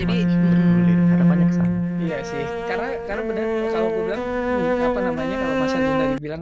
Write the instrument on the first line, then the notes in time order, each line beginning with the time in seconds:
cello
0.00 F3
2.07 A#3
3.12 A3
4.14 B3
5.17 C4